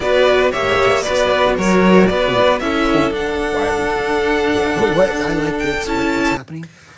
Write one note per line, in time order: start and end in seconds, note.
0.00 0.52 B3
0.00 0.52 F#4
0.00 0.51 B4
0.00 0.51 D5
0.51 1.06 A#3
0.51 1.04 G4
0.51 1.03 C#5
0.51 1.02 E5
1.02 2.61 F#4
1.02 1.55 B4
1.02 1.55 D5
1.09 1.58 B3
1.57 2.10 F#3
1.57 2.09 A#4
1.57 2.06 C#5
2.06 2.61 B3
2.06 2.62 B4
2.06 2.58 D5
2.59 3.11 C#4
2.59 3.13 E4
2.59 6.37 A4
2.59 3.12 E5
3.11 5.85 D4
3.11 5.87 D4
3.11 5.58 F#5
5.58 5.85 G5
5.86 6.37 C#4
5.86 6.37 E4
5.86 6.37 A5